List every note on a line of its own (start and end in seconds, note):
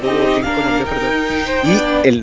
0.00 0.41 C4
0.00 0.43 D#4
0.00 0.42 G4
0.00 0.42 D#5
0.42 0.85 A#3
0.42 0.84 D4
0.42 1.46 A#4
0.42 0.83 F5
0.85 1.65 D#4
0.85 1.64 D#4
0.85 2.06 G5
1.46 1.64 C5
1.64 2.06 B3
1.64 2.05 D4
1.64 2.05 D5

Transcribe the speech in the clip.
Bogo, en Colombia, perdón, y el